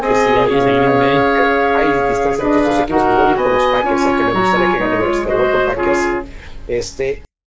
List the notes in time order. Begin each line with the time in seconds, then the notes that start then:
0.00 C4 G#4 D#5 G#5
0.48 C#4 C#5 F5
2.38 D4 B4 D#5
2.63 F5
2.87 D#4 F#4 A#4 F#5
3.36 B3 D#5 G#5
3.82 C#4 F4 C#5
4.32 F#3 F#4 A#5
4.53 F4 G#5
4.77 G#3 D#4 D#5
5.01 F4 C#5
5.26 F#4 C5 D#5
5.70 F4 C#5
5.76 C#3 G#4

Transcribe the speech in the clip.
que sí, hay, hay, distancia entre estos equipos, pues voy a ir con los Packers, aunque me gustaría que gane Bears, pero voy con Packers. Este,